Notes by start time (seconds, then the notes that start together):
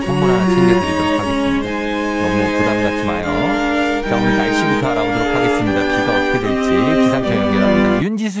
0.00 F#3 F#4 C#5 A#5
0.46 F4
0.82 G#3 D#4
1.24 C#4
1.61 D#4 C5 G#5
3.22 D4 A#4 F5
4.02 G3 D#4 G5
4.44 G#3
4.81 A#3 D4 F5
5.22 G#4
5.64 B3 G4 G5
6.41 C4 D#5
7.22 G3 B3 D5
7.64 F4